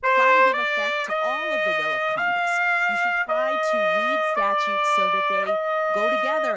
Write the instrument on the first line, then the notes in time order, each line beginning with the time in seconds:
trumpet
0.02 C5
0.53 D5
1.08 D#5
2.16 F5
3.28 D#5
4.35 D5
5.45 D#5